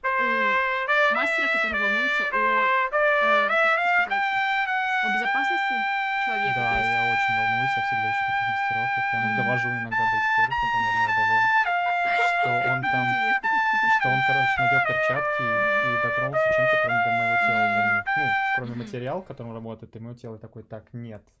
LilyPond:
\new Staff \with { instrumentName = "trumpet" } { \time 4/4 \tempo 4 = 103 c''4. d''8 e''4 d''4 | c''4 d''4 e''8 f''8 g''4 | fis''4 g''2.~ | g''1~ |
g''4 a''4 ais''4 a''4 | f''2 g''4 a''4 | g''4 f''8 dis''8 d''2 | dis''4 f''2 g''4 | }